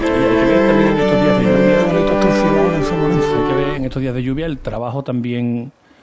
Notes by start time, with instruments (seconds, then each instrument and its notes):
0.00 cello A3, viola E4, violin A4 C5
0.50 cello G3
0.96 cello F#3, viola D4, violin D5
1.44 violin C5
1.87 cello G3, violin G4 B4
2.82 cello D3, violin A4
3.29 violin F#4